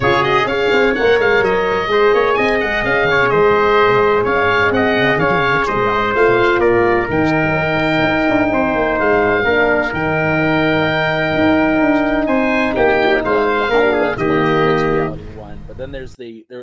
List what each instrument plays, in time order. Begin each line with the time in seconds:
0.00 tuba C#3, horn F4, trumpet G#4, oboe C#5
0.20 horn F#4, oboe D#5
0.45 tuba C#4, horn G#4, trumpet C#5, oboe F5
0.71 tuba C4
0.95 tuba A#3, horn A#4, oboe F#5
1.18 tuba G#3, oboe F5
1.40 tuba F#3, oboe D#5
1.87 tuba G#3, horn G#4, trumpet C5
2.14 tuba A#3, trumpet C#5
2.33 tuba C4, trumpet D#5, oboe G#5
2.60 tuba G#3, oboe F#5
2.83 tuba C#4, oboe F5
3.09 trumpet C#5
3.29 tuba G#3, trumpet C5, oboe D#5
4.23 tuba C#4, trumpet C#5, oboe F5
4.70 tuba C4, trumpet D#5, oboe F#5
5.18 tuba C#4, trumpet C#5, oboe F5
5.66 tuba G#3, trumpet C5, oboe D#5
6.14 tuba A3, horn F4, oboe F5
6.58 tuba A#3, trumpet A#4, oboe D5
7.08 tuba D#3, horn D#4, oboe G5
8.02 tuba D#4
8.28 tuba D4
8.52 tuba C4, trumpet C5
8.75 tuba A#3
8.99 tuba G#3, oboe F5
9.44 tuba A#3, horn D4, trumpet A#4
9.91 tuba D#3, horn D#4, oboe G5
11.34 tuba D#4
11.81 tuba D4
12.26 tuba C4, trumpet C5, oboe G#5
12.75 tuba A#3, trumpet G4, oboe G5
13.24 tuba G#3, trumpet C5, oboe F5
13.69 tuba A#3, horn D4, trumpet A#4
13.92 trumpet G#4
14.17 tuba D#3, horn A#3, trumpet G4, oboe D#5